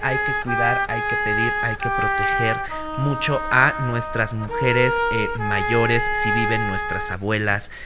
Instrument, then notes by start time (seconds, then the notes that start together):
oboe
0.00 G#4
0.46 G4
0.88 G#4
1.80 G4
2.68 D#4
4.49 A#4
5.39 G#4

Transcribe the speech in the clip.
hay que cuidar, hay que pedir, hay que proteger mucho a nuestras mujeres eh, mayores, si viven nuestras abuelas,